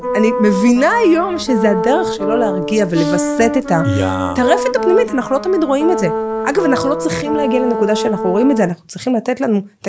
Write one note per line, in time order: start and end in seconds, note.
0.00 0.72 B3
0.74 1.45 G#3
1.45 2.17 A3
2.17 2.89 D3
2.93 3.63 D4
3.63 4.35 C#4
4.37 4.73 B3
4.74 5.05 A3
5.05 5.77 G#3
5.78 6.50 A3
6.54 7.23 E3
7.23 8.68 A3